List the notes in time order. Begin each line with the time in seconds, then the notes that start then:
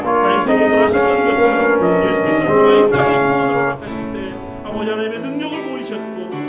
0.00 A#3 F4 A#4 C#5
0.44 C4 D#4 G#4 D#5
0.91 C#4 F5
1.34 A#3 A#4
1.80 F3 D#5
2.02 F#3
2.23 D#3
2.46 G#3 C4 G#4
2.90 C#3 C#4 F5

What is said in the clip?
다윗에게 그러하셨던 것처럼 예수 그리스도를 통하여 이 땅에 구원을 허락하실 때 아버지 하나님의 능력을 보이셨고